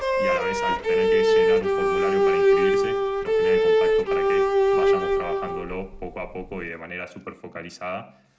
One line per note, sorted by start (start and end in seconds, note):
0.00 0.38 C5
0.38 0.79 A#4
0.84 1.63 A4
1.63 3.25 G4
3.25 4.05 A4
4.05 5.68 G4